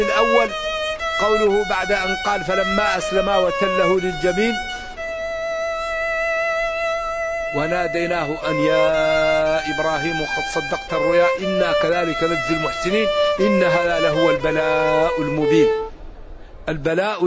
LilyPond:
\new Staff \with { instrumentName = "violin" } { \time 4/4 \tempo 4 = 121 cis''4 dis''4 e''4 fis''4~ | fis''4 e''4 dis''4 cis''4 | fis''2 e''2~ | e''1~ |
e''4 c''4 f''4 g''4~ | g''2 c''4 d''4 | e''2 d''4 c''4 | d''8 c''8 b'2 a'4 | }